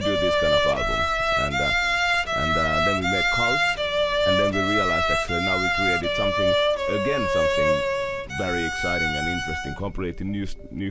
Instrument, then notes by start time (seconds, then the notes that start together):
violin
0.00 D5
0.76 E5
1.50 F5
2.26 E5
3.01 F5
3.76 D5
4.52 E5
5.27 F5
6.03 D5
6.76 C#5
8.29 F#5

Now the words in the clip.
do this kind of album. And uh, and uh, then we made cult. And then we realized actually now we created something again something very exciting and interesting completely new new